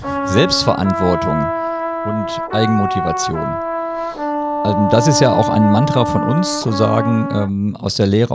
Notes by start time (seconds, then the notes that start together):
0.02 C#4
0.83 E4
2.50 F#4
3.33 E4
4.16 D4
6.67 C#4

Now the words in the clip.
Selbstverantwortung und Eigenmotivation. Ähm, das ist ja auch ein Mantra von uns, zu sagen, ähm, aus der Lehre